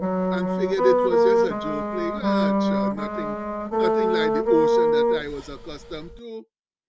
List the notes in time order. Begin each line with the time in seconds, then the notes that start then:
0.00 F#3
0.76 B3
1.09 A#3
1.49 G#3
2.21 G3
2.96 G#3
3.70 A3
4.44 A#3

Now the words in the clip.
and figured it was just a joke, like, ah, sure, nothing, nothing like the ocean that I was accustomed to,